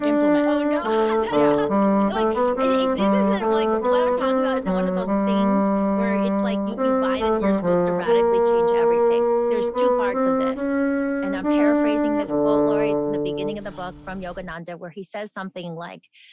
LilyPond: \new Staff \with { instrumentName = "bassoon" } { \time 4/4 \tempo 4 = 142 d'2 a4 d4 | g4 a8 b8 c'4 g4 | a4 b4 c'4 fis4 | g1 |
c'4 a8 g8 f4 ais4~ | ais2. b4 | c'4 cis'2 d'4~ | d'4 d2. | }